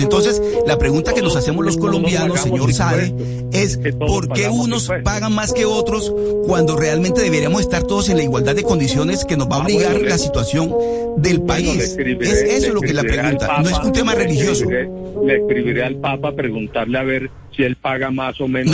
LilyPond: \new Staff \with { instrumentName = "tuba" } { \time 4/4 \tempo 4 = 115 gis4 ais4 b4 e4 | fis4 b,2.~ | b,2~ b,8 b8 ais8 gis8~ | gis8 ais4 b2 ais8 |
gis8 ais8 c'8 cis'4 gis4 cis'8~ | cis'8 ais4 f4 fis4 gis8~ | gis8 cis4 cis'4 c'8 ais8 gis8 | fis4 gis4 cis2 | }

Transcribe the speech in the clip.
Entonces, la pregunta que nos hacemos los colombianos, señor Sade, es por qué unos impuestos. pagan más que otros cuando realmente deberíamos estar todos en la igualdad de condiciones que nos va a Ah, obligar bueno, le- la situación del Bueno, le país. escribiré- es le eso lo que la pregunta, no es Papa, un tema le religioso. escribiré- Le escribiré al Papa preguntarle a ver si él paga más o menos.